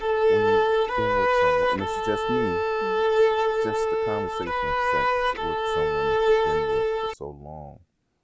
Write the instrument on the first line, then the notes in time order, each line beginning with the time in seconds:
violin
0.00 A4
0.88 B4
1.78 A4
4.45 B4
5.36 A4